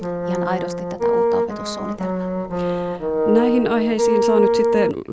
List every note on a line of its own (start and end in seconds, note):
0.00 0.98 F3
0.98 1.47 A#3
1.47 1.96 G#3
1.98 2.47 F#3
2.49 2.98 F3
2.98 3.96 D#3
3.96 4.91 A#3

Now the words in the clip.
ihan aidosti tätä uutta opetussuunnitelmaa. Näihin aiheisiin saa nyt sitten,